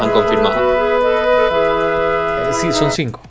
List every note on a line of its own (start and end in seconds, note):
0.00 0.25 G#3
0.00 0.49 G#4
0.00 2.95 B4
0.00 0.99 E5
0.25 0.50 A3
0.51 1.50 B3
0.51 0.77 F#4
0.77 1.01 G#4
1.00 1.26 A4
1.00 1.49 D#5
1.26 1.37 B4
1.37 1.49 A4
1.49 2.48 E3
1.49 2.96 G#4
1.49 2.96 E5
2.51 2.73 E4
2.73 2.96 D#4